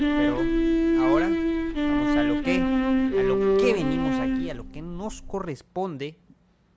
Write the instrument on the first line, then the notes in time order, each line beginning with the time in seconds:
viola
0.00 D4
0.36 E4
1.74 D4
2.43 C4
3.12 G3
3.80 C4